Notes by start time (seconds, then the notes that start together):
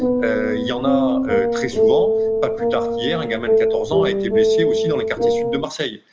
0.00 B3
0.84 C4
1.28 A#3
1.74 A3
2.58 A#3
3.45 A3
3.91 G3
4.29 A3
5.19 A#3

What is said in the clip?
euh, il y en a euh, très souvent. Pas plus tard qu'hier, un gamin de 14 ans a été blessé aussi dans les quartiers sud de Marseille.